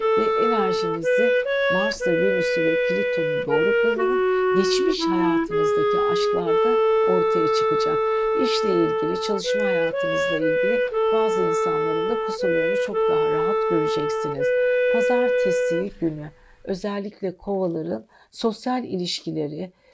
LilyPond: \new Staff \with { instrumentName = "clarinet" } { \time 4/4 \tempo 4 = 121 a'2 b'4 cis''4 | b'2. ais'4 | fis'2 e'4 gis'4~ | gis'4 a'2.~ |
a'2. b'4 | cis''4 b'4 a'2~ | a'4 b'4 a'2~ | a'4 b'2. | }